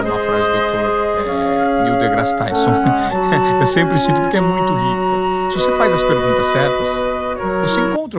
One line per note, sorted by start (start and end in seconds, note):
0.00 1.24 G#3
0.00 2.47 G#4
0.00 1.27 C5
0.00 1.22 D#5
1.24 2.47 C#4
1.24 5.53 C#5
1.24 2.48 F5
2.48 2.80 A3
2.48 3.10 C#4
2.48 3.09 F#5
2.82 3.11 G#3
3.09 3.73 F#3
3.09 4.01 F#4
3.09 3.70 A5
3.73 4.33 C#4
3.73 4.34 G#5
4.01 4.32 F4
4.33 5.55 F#3
4.33 7.67 F#4
4.33 5.55 A#5
5.53 6.77 B3
5.53 7.37 B4
5.53 7.35 D#5
6.77 7.38 B2
7.35 7.96 A#4
7.35 7.96 C#5
7.42 7.96 F#3
7.67 7.96 E4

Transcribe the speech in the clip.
uma frase do Dr. É, Neil deGrasse Tyson. eu sempre cito porque é muito rica. Se você faz as perguntas certas, você encontra